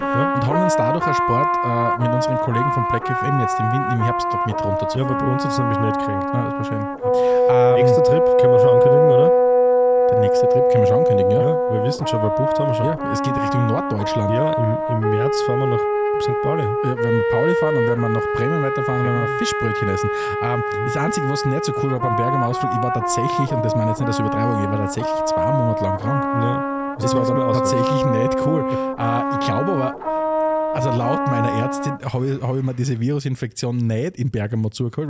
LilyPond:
\new Staff \with { instrumentName = "trombone" } { \time 4/4 \tempo 4 = 60 cis'8 dis'8 f'4 dis'8 f'8 fis'4 | f'8 dis'8 cis'2 b4~ | b1 | dis'4 cis'4 dis'4 gis'4~ |
gis'4 ais'4 gis'2~ | gis'2 f'8 fis'8 f'8 dis'8 | cis'4 dis'4 cis'4 c'4~ | c'4 cis'4 dis'4 cis'4 | }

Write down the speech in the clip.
Ja. Und haben uns dadurch erspart, äh, mit unseren Kollegen von Black FM jetzt im, Winter, im Herbst mit ja, runterzufahren. aber bei uns hat es nämlich nicht gekränkt. Ja, das war schön. Ähm, Nächster Trip können wir schon ankündigen, oder? der nächste Trip können wir schon ankündigen, ja. Ja. wir wissen schon, weil bucht haben wir schon. Ja, es geht Richtung Norddeutschland. Ja, im, im März fahren wir nach St. Pauli. Ja, wenn wir Pauli fahren und wenn wir nach Bremen weiterfahren, werden wir Fischbrötchen essen. Ähm, Das Einzige, was nicht so cool war beim Bergamo Ausflug, ich war tatsächlich, und das meine ich jetzt nicht als Übertreibung, ich war tatsächlich zwei Monate lang krank. Ja. Das war nichts dann tatsächlich nicht cool. äh, ich glaube aber, also laut meiner Ärztin habe ich, hab ich mir diese Virusinfektion nicht in Bergamo zugeholt,